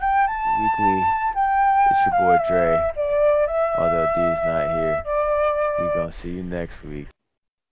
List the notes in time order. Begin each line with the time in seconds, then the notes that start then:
0.00 G5
0.27 A5
1.34 G5
2.12 F5
2.38 E5
2.95 D5
3.46 E5
5.04 D5